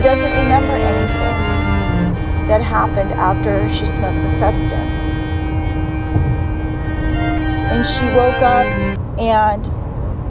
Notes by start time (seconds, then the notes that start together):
0.00 C4 D#4 C5 G5
0.30 A#3
0.55 A3 F5
1.07 A#3 D4 A#4
1.34 G#3
1.62 G3
1.87 F3
2.12 D#3 D#4 G5
6.84 D#4
7.13 F5
7.41 G5
7.67 D4
7.90 C4 C5
8.18 A#3
8.44 G#3
8.73 G3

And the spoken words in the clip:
doesn't remember anything that happened after she smoked the substance. And she woke up and